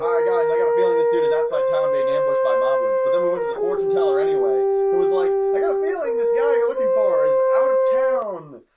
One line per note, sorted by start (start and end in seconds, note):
0.00 1.50 A#4
1.50 3.36 C5
3.36 3.55 A#4
3.56 3.74 G#4
3.74 5.99 G4
6.03 6.74 A#4
6.74 8.22 C5